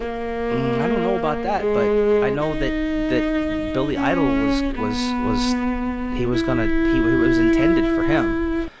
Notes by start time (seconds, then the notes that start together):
0.00 A#3
1.59 G#3
2.40 D#4
3.94 C#4
4.75 B3
6.32 E4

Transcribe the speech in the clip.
Mm, I don't know about that, but I know that that Billy Idol was was was he was gonna he, he was intended for him.